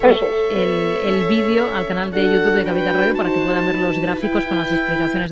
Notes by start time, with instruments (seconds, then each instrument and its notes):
0.00 tuba A3, viola A4 C#5, oboe E5
0.54 tuba B3
1.07 tuba C#4
2.11 tuba D4, viola F#4 A4, oboe F#5
2.64 viola B4, oboe G5
3.14 tuba D#4, viola C5, oboe A5
3.72 viola B4
4.17 tuba E4, viola E4, oboe G5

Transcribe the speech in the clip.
eso es. el, el vídeo al canal de YouTube de Capital Radio para que puedan ver los gráficos con las explicaciones